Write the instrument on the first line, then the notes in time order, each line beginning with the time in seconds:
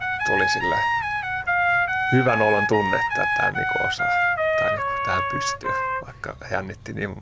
trumpet
0.00 F#5
0.19 G#5
0.60 A#5
1.02 G#5
1.22 F#5
1.46 F5
1.87 F#5
2.27 G#5
2.72 A#5
3.10 G#5
3.53 F#5
3.98 F5
4.36 D#5
4.77 C#5
5.63 C5